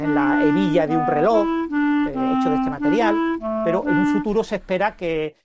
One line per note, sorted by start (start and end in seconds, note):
0.00 0.85 D4
0.85 1.27 B3
1.30 1.68 E4
1.68 2.10 D4
2.11 2.75 C4
2.77 2.98 D4
2.98 3.38 E4
3.38 3.81 A3
3.82 4.24 D4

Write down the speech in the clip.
en la hebilla de un reloj hecho de este material, pero en un futuro se espera que